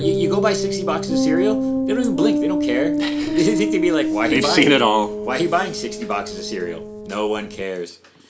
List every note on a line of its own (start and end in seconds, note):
0.00 1.08 G3
1.08 2.15 C4
2.15 3.24 D4
3.26 4.32 D#4
4.32 7.59 G#3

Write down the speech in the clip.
You, you go buy sixty boxes of cereal. They don't even blink. They don't care. they think they'd be like, "Why They've seen it all. Why are you buying sixty boxes of cereal? No one cares."